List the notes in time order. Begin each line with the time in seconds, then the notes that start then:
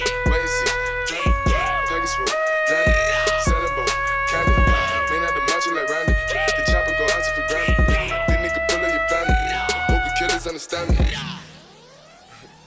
0.00 B4
1.17 C#5
2.29 D#5
3.45 C#5
5.74 D#5
8.10 E5
9.23 F#5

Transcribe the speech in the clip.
Why is he panda? Package full, Danny. Selling ball, candy. Man out the macho like Randy. The chopper go out to for granted. This nigga pull up your bandit. Hope you killers understand me.